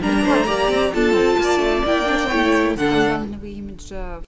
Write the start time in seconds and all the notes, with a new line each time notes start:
0.00 G3 D4 A#4 A#5
0.23 A3 C5
0.46 A#3 G4 D5
0.69 C4
0.93 D4 F4 A4 A5
1.13 C4
1.37 A#3 D5
1.59 A3
1.85 A#3 E4 G5
2.05 D4
2.28 A3 E4 C#5
2.75 D3 D4 A4 F#5